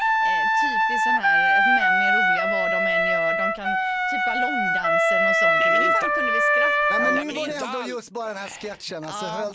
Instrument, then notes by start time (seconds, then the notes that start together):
trumpet
0.00 A5
1.22 G5
1.80 F#5
2.37 E5
3.64 F#5
4.83 E5
6.01 D5